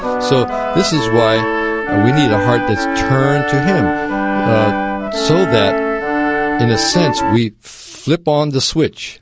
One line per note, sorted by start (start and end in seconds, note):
0.00 0.45 B2
0.00 0.92 B3
0.00 0.45 D4
0.00 0.47 B4
0.46 0.92 G#3
0.46 0.90 B4
0.46 0.92 E5
0.90 1.84 A3
0.90 1.82 E4
0.90 2.26 A4
0.90 1.82 C#5
1.82 2.72 D4
1.82 2.07 D4
1.82 2.27 F#5
2.07 2.28 C#4
2.27 2.73 B3
2.27 2.72 B4
2.27 3.18 G5
2.72 3.17 C#4
2.72 3.17 E4
2.72 4.08 A4
3.17 3.63 D4
3.17 5.10 D4
3.17 4.09 F#5
3.63 4.08 D3
4.08 5.10 G3
4.08 5.10 B4
4.08 5.00 G5
5.00 6.00 E5
5.11 5.99 A3
5.11 6.00 C#4
5.11 7.36 A4
5.99 6.89 D3
5.99 6.68 D4
5.99 6.67 F#5
6.69 6.90 E4
6.69 6.92 G5
6.90 7.14 D4
6.90 7.12 F#4
6.90 7.36 A5
7.14 7.36 C#4
7.14 7.36 E4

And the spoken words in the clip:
So this is why uh, we need a heart that's turned to Him, uh, so that, in a sense, we flip on the switch.